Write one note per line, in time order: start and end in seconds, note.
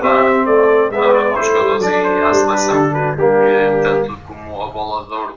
0.00 0.47 C4
0.00 0.92 C4
0.00 0.45 G4
0.00 0.45 E5
0.45 0.91 A3
0.45 0.89 A4
0.45 0.91 D5
0.89 1.36 G#3
0.89 1.35 B3
0.89 1.35 B4
0.89 1.13 E5
1.13 1.35 D5
1.35 1.60 A3
1.35 1.80 E4
1.35 2.48 A4
1.35 1.80 C5
1.60 1.79 G3
1.79 2.24 F#3
1.79 3.16 D4
1.79 2.03 D5
2.03 2.48 C5
2.30 2.70 G3
2.48 2.93 G4
2.48 2.72 B4
2.70 3.15 D3
2.70 2.93 A4
2.93 3.16 F#4
2.93 3.16 B4
3.16 4.06 G3
3.16 4.10 A#3
3.16 4.07 D4
3.16 4.08 G4